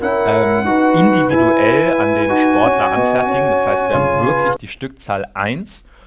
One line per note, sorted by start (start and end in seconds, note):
0.00 0.64 C#4
0.00 0.65 E4
0.00 0.65 A#4
0.00 1.29 F#5
0.64 1.29 D#4
0.64 1.30 F#4
0.64 2.60 B4
1.29 2.27 E4
1.29 2.28 E4
1.29 4.55 G#5
2.27 2.60 D#4
2.27 3.91 F#4
2.60 2.95 C#4
2.60 2.92 C#5
2.92 3.26 B3
2.92 3.25 D#5
3.26 3.91 C#4
3.26 4.25 C#5
3.91 4.57 C#3
3.91 4.56 F4
4.25 4.57 B4